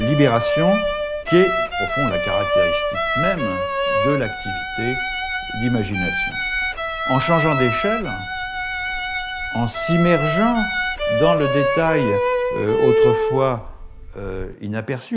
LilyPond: \new Staff \with { instrumentName = "violin" } { \time 4/4 \tempo 4 = 142 d''2. e''4 | f''8 e''8 d''2 e''4 | cis''2 fis''2~ | fis''2 g''4 fis''4 |
e''2. fis''4~ | fis''2. e''4~ | e''4 fis''4 d''4 cis''4 | b'2 a'2 | }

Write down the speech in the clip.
libération qui est, au fond, la caractéristique même de l'activité d'imagination. En changeant d'échelle, en s'immergeant dans le détail autrefois inaperçu,